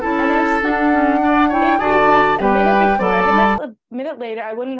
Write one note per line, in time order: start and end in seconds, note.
0.00 0.62 C#4
0.00 0.60 E4
0.00 1.19 A4
0.00 0.61 A5
0.62 0.91 D4
0.62 1.80 D4
0.62 1.52 F#5
0.91 1.19 C#4
1.19 1.49 D4
1.19 1.48 D5
1.48 1.79 E4
1.48 1.78 C#5
1.48 1.80 G5
1.79 2.39 D3
1.79 2.37 F#4
1.79 2.39 D5
1.79 2.39 A5
2.37 2.98 G3
2.37 2.97 G4
2.37 2.98 B4
2.37 3.01 G5
2.98 3.28 F#3
2.98 3.58 A4
2.98 3.58 D5
2.98 3.58 A5
3.28 3.58 G3